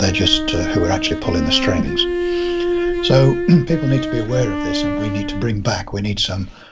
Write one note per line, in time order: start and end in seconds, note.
0.00 1.22 D#4
1.23 1.84 C4
1.86 3.68 F4
3.68 4.29 D#4
4.30 5.52 D4